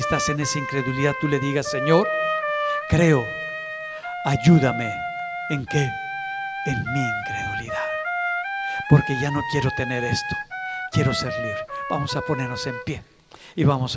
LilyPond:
\new Staff \with { instrumentName = "trumpet" } { \time 4/4 \tempo 4 = 149 d''4 c''2. | d''4 dis''4 d''4 dis''4~ | dis''2 f''2~ | f''2 g''2~ |
g''4 f''4 g''4 dis''4 | f''4 g''4 gis''4 ais''4 | gis''2 fis''4 e''4 | dis''4 cis''4 b'2 | }